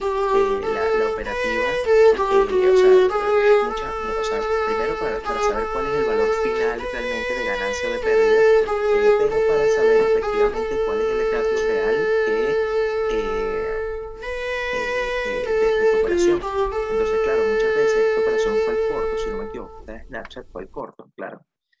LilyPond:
\new Staff \with { instrumentName = "viola" } { \time 4/4 \tempo 4 = 97 g'4 a'4 b'4 a'8 g'8 | fis'4 gis'4 a'2~ | a'8 gis'8 a'2 b'4~ | b'4 a'4 gis'4 a'4~ |
a'8 gis'8 a'2.~ | a'2. b'4~ | b'4 a'4 f'8 g'8 a'4~ | a'1 | }